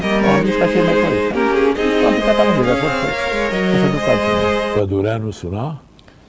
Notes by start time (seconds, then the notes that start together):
0.00 G3 A#3 A#4 D#5
0.22 D#4 C#5
0.43 G#3 G#4 C5
1.32 A#3 C#4 G4 A#4
1.54 G#4
1.75 C4 D#4 G#4 D#5
2.19 G#3 G#4 C5
2.63 C#4 C#5 F5
2.84 C4
3.07 A#3 A#4
3.31 G#3
3.50 F#3 D#5
3.93 G#3 G#4 C5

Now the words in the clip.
nu, am zis că așa e mai corect și am, am picat amândoi de acord să, să se ducă altcineva. Pădureanu suna?